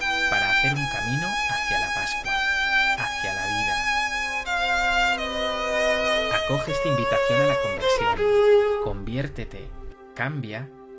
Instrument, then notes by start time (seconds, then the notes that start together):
violin
0.00 G5
0.75 G#5
2.25 G5
2.97 G#5
4.45 F5
5.17 D#5
6.67 C#5
7.80 C5
7.97 A#4
8.16 G#4